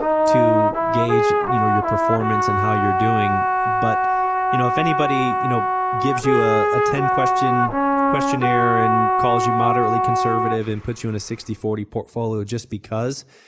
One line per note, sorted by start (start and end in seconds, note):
0.00 0.73 D#4
0.73 1.08 E4
1.08 1.45 G#4
1.47 1.83 F#4
1.83 2.20 E4
2.20 6.23 F#4
6.23 6.96 G#4
6.96 7.69 F#4
7.71 8.40 C#4
8.40 10.60 F#4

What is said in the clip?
to gauge, you know, your performance and how you're doing. But you know, if anybody, you know, gives you a, a 10 question questionnaire and calls you moderately conservative and puts you in a 60-40 portfolio just because